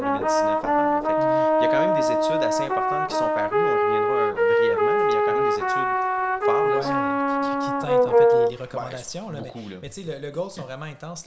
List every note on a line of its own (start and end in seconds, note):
0.00 0.21 C#4
0.21 0.63 D#4
0.65 1.03 D4
1.03 2.69 D#4
2.69 3.10 F#4
3.11 3.51 D#4
3.51 4.34 G#4
4.36 4.76 A#4
4.76 5.59 G#4
5.60 6.41 F#4
6.41 6.82 G#4
6.83 7.86 C#4
7.86 8.06 B3
8.10 8.52 A#3